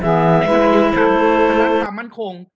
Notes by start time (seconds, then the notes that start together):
0.00 E3 B3 G#4 E5
0.44 G#3 E4 B4
0.93 A3 A4 C5